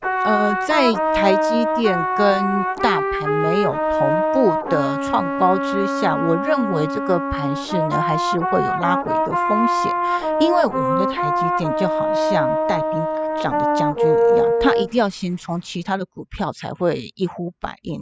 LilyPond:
\new Staff \with { instrumentName = "trombone" } { \time 4/4 \tempo 4 = 129 fis'4. e'8 dis'2 | fis'2 g'4 gis'4 | dis'2 cis'2~ | cis'1~ |
cis'8 dis'8 f'4 fis'4 cis'8 dis'8 | f'2 dis'4 c'4 | f'4 dis'2.~ | dis'4 d'4 ais2 | }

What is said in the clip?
呃，在台积电跟大盘没有同步的创高之下，我认为这个盘势呢还是会有拉回的风险，因为我们的台积电就好像带兵打仗的将军一样，他一定要先从其他的股票才会一呼百应。